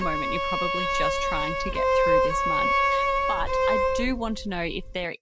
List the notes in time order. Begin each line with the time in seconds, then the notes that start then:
0.00 C#5
1.74 C5
2.29 C#5
3.46 C5